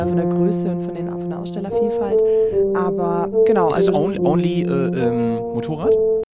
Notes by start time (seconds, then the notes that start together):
0.00 F3
1.70 A#3
2.08 A3
2.51 G3
3.32 A3
3.74 G3
4.17 F3
4.98 A#3
5.83 A3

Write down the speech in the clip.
der von der Größe und von den von der Ausstellervielfalt. Aber genau, ist also es das- only, only äh, ähm, Motorrad?